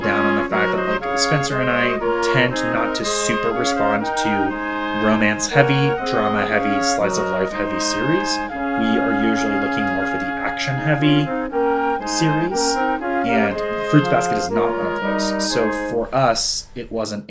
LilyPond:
<<
  \new Staff \with { instrumentName = "flute" } { \time 4/4 \tempo 4 = 120 cis''4. dis''8 f''4 dis''4 | cis''4 dis''2 f''4 | g''4 gis''2 fis''4~ | fis''4 f''4 dis''2 |
gis''4 f''2.~ | f''2. g''4 | gis''4 g''4 f''4 dis''4 | f''4 cis''4 dis''4 c''4 | }
  \new Staff \with { instrumentName = "oboe" } { \time 4/4 gis'4 ais'8 c''8 cis''4 c''4 | ais'4 gis'8 ais'8 c''4 cis''8 c''8 | ais'4 c''2 cis''4 | dis''4 cis''4 ais'4 c''4~ |
c''4 gis'2.~ | gis'2. ais'4 | c''4 ais'4 gis'8 ais'8 c''4~ | c''4 ais'2 gis'4 | }
  \new Staff \with { instrumentName = "clarinet" } { \time 4/4 f'4 fis'4 gis'4. fis'8 | f'4 dis'4 gis'2 | dis'2. ais'4 | gis'2 fis'4 dis'4~ |
dis'4 cis'2.~ | cis'4. dis'8 f'8 dis'8 cis'4 | dis'4 cis'8 dis'8 f'8 g'8 gis'4~ | gis'4 f'4 dis'2 | }
  \new Staff \with { instrumentName = "bassoon" } { \time 4/4 cis'4 fis4 cis4 gis4 | ais4 c'4 gis4 cis'4 | dis'4 gis2 ais4 | c'4 cis'4 fis4 gis4~ |
gis4 cis2.~ | cis2 cis'8 c'8 ais4 | gis4 ais8 c'8 cis'4 gis4 | f4 ais8 gis8 g4 gis4 | }
>>